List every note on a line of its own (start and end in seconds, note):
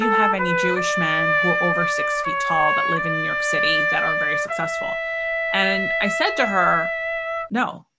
0.00 0.36 A4
0.38 0.75 B4
0.75 2.24 D5
2.24 2.97 C#5
2.97 4.47 D5
4.48 7.48 E5